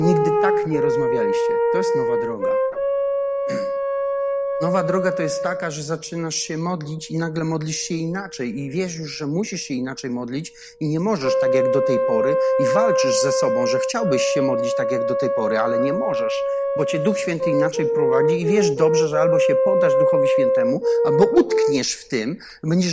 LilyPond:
\new Staff \with { instrumentName = "horn" } { \time 4/4 \tempo 4 = 88 gis'4 ais'2~ ais'8 c''8 | cis''1~ | cis''8 ais'2.~ ais'8~ | ais'1~ |
ais'8 c''2.~ c''8~ | c''8 cis''2.~ cis''8~ | cis''4. c''8 ais'4 gis'8 ais'8 | c''2~ c''8 ais'4 a'8 | }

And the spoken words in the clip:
nigdy tak nie rozmawialiście. To jest nowa droga. Nowa droga to jest taka, że zaczynasz się modlić i nagle modlisz się inaczej i wiesz już, że musisz się inaczej modlić i nie możesz tak jak do tej pory i walczysz ze sobą, że chciałbyś się modlić tak jak do tej pory, ale nie możesz, bo cię Duch Święty inaczej prowadzi i wiesz dobrze, że albo się podasz Duchowi Świętemu, albo utkniesz w tym, będziesz